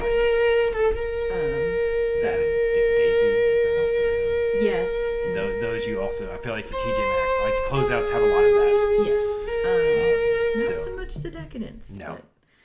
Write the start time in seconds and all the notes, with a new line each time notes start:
0.00 A#4
0.73 A4
0.95 A#4
6.72 C5
7.75 G#4
9.46 A#4